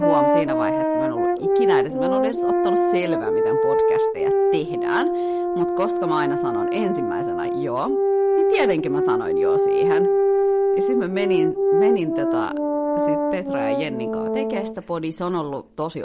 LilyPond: \new Staff \with { instrumentName = "horn" } { \time 4/4 \tempo 4 = 130 d'4 dis'4. f'8 g'4 | c'4 f'4. e'8 a'4~ | a'4 g'4 f'2~ | f'1~ |
f'4 g'2 fis'4 | g'1 | fis'4 g'4 e'4 d'4~ | d'4 cis'4 a2 | }